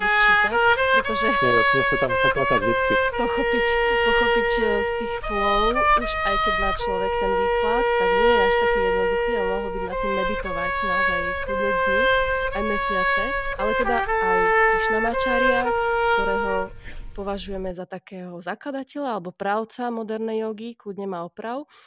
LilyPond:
\new Staff \with { instrumentName = "oboe" } { \time 4/4 \tempo 4 = 115 gis'4 ais'8 c''8 cis''2 | c''8 cis''8 c''4 ais'2~ | ais'2 dis''4 d''8 dis''8~ | dis''4 ais'2.~ |
ais'2. c''4 | cis''2 c''2 | cis''2 c''8 g'8 a'4~ | a'4 c''4 ais'2 | }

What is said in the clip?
ich číta, pretože... Nie, mne sa tam chce plakať vždycky. Pochopiť, pochopiť e, z tých slov, už aj keď má človek ten výklad, tak nie je až taký jednoduchý a mohol by nad tým meditovať naozaj kľudne dni, aj mesiace. Ale teda aj Krishnamacharya, ktorého považujeme za takého zakladateľa alebo právca modernej jogy, kľudne má oprav.